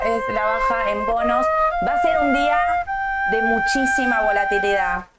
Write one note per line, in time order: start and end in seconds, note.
0.00 1.14 C5
1.18 1.70 D#5
1.70 2.84 F5
2.85 5.00 G5